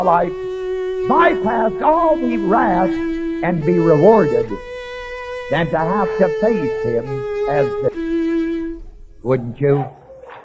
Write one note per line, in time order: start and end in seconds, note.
0.00 0.21 G4
0.21 1.92 F#4
1.94 3.61 E4
3.61 4.47 A4
4.48 5.77 B4
5.78 7.06 A4
7.06 7.91 G#4
7.94 8.79 E4